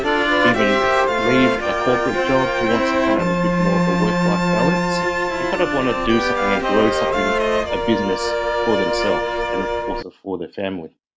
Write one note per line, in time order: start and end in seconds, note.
0.00 0.54 D4
0.00 0.55 F4
0.00 0.26 A4
0.00 0.53 D5
0.28 0.55 B4
0.53 0.80 C4
0.53 1.07 G4
0.53 1.59 C5
0.53 1.06 E5
0.84 1.06 A#3
1.06 1.59 A3
1.06 2.65 F4
1.06 1.59 F5
1.59 2.12 A#3
1.59 2.11 D5
1.59 3.18 G5
2.13 2.39 C4
2.13 5.55 C5
2.39 2.65 A#3
2.66 3.17 C4
2.66 3.19 E4
3.17 5.01 F3
3.17 6.09 F4
3.17 6.08 A5
5.03 5.29 F4
5.29 5.55 E4
5.55 5.82 D4
5.55 6.60 D5
5.84 6.09 C4
6.08 6.61 B3
6.08 7.14 G4
6.08 6.35 G5
6.36 6.62 F5
6.61 6.87 C4
6.61 7.66 C5
6.61 7.12 D#5
6.88 7.12 A#3
7.12 7.63 A3
7.12 10.03 F4
7.12 7.38 F5
7.39 7.65 D#5
7.63 10.00 A#3
7.63 10.03 A#4
7.63 10.02 D5